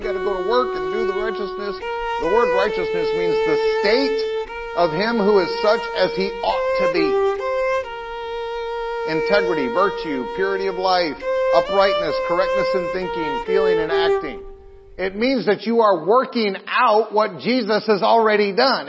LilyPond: \new Staff \with { instrumentName = "violin" } { \time 4/4 \tempo 4 = 134 fis'1 | ais'4 b'4 a'2~ | a'2 ais'2~ | ais'2~ ais'8 c''4 g'8~ |
g'8 c''4 ais'2~ ais'8~ | ais'1~ | ais'4 c''4 d''4 c''4~ | c''4 ais'4 a'4 g'4 | }